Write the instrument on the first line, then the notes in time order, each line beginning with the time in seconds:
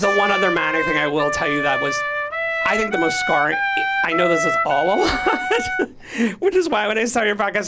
trumpet
0.02 D5
0.55 C5
1.18 D5
2.31 E5
2.90 F#5
3.50 G5
4.10 E5
4.69 F#5